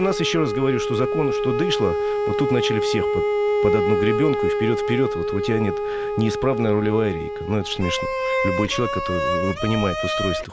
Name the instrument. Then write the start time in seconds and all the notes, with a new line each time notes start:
violin
0.00 G#4
7.80 C5
8.69 C#5
9.56 D#5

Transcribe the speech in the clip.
нас, еще раз говорю, что закон, что дышло, вот тут начали всех под, под одну гребенку и вперед-вперед, вот у тебя нет неисправная рулевая рейка. Ну, это же смешно. Любой человек, который э, понимает в устройстве